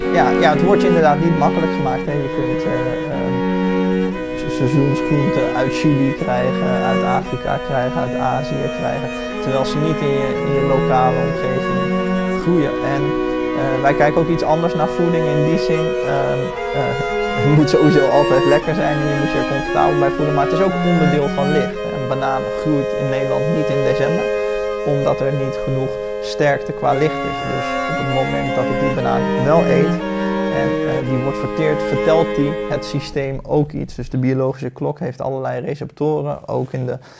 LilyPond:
<<
  \new Staff \with { instrumentName = "violin" } { \time 4/4 \tempo 4 = 58 fis'8 gis'8 ais'4 b'4 ais'4 | b'2 cis''4 dis''4~ | dis''2 cis''2 | b'2 dis''2 |
f''4 fis''8 ais''8 gis''4. dis''8 | f''8 fis''8 dis''2.~ | dis''2 f''2 | dis''4 cis''4 c''2 | }
  \new Staff \with { instrumentName = "violin" } { \time 4/4 cis'4 fis'2.~ | fis'1~ | fis'4 gis'2 fis'4~ | fis'2 b'2~ |
b'4 cis''4 dis''4 cis''4~ | cis''8 dis''8 c''2.~ | c''2 cis''4. c''8 | ais'8 gis'8 ais'4 gis'2 | }
  \new Staff \with { instrumentName = "viola" } { \time 4/4 ais8 b8 cis'4 dis'4 cis'4 | dis'2 ais4 b4~ | b2. ais4 | dis'2 fis'2 |
gis'4 fis'8 f'8 dis'4 f'8 fis'8 | gis'1~ | gis'2. cis'4 | dis'1 | }
  \new Staff \with { instrumentName = "cello" } { \time 4/4 fis2 dis4 fis4 | b,2 fis4 b4 | ais4 gis4 e4 fis4 | b,2 b4 ais4~ |
ais8 gis8 ais4 c'4 cis'4 | f8 fis8 gis2.~ | gis2 cis'8 c'8 ais8 gis8 | g8 f8 g8 dis8 gis2 | }
>>